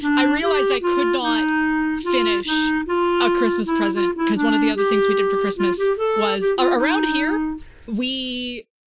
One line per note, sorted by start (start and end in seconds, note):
0.00 0.41 D4
0.41 0.80 G4
0.80 1.20 F4
1.20 2.01 D#4
2.02 2.43 F4
2.44 2.85 D#4
2.85 3.64 F4
3.64 3.93 E4
3.93 4.13 F4
4.15 4.35 E4
4.35 4.74 D4
4.74 5.55 G4
5.56 5.76 F4
5.77 5.96 G4
5.96 6.37 A4
6.39 6.57 G4
6.57 6.76 F4
6.76 7.57 D#4